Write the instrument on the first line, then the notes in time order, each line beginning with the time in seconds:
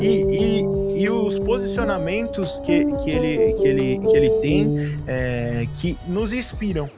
tuba
0.00 G3
1.78 C#4
2.66 D4
2.89 C#4
3.12 B3
3.34 A3
3.58 G3
4.03 A3
4.45 D3